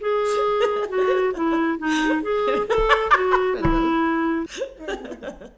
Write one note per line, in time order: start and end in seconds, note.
0.00 0.88 G#4
0.88 1.33 F#4
1.34 1.78 E4
1.78 2.22 D#4
2.22 2.67 G#4
2.67 3.12 A4
3.13 3.58 F#4
3.58 4.46 E4